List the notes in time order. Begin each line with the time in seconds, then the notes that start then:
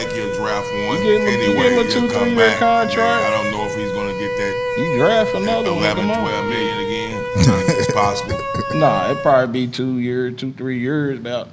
0.00 B4
2.37 C#5
3.56 B4
5.92 A#4
7.10 B4
8.27 C#5